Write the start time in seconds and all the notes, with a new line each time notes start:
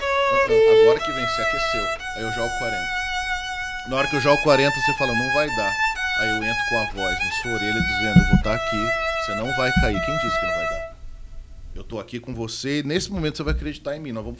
0.00 C#5
0.48 A4
0.99 E5
1.99 F#5
3.96 G#5
4.49 A5
4.97 G#5
5.47 A5
5.95 F#5
6.41 G#5
6.97 F#5
7.19 G#5
7.30 A5
7.43 F#5
8.44 E5
9.44 F#5
9.93 E5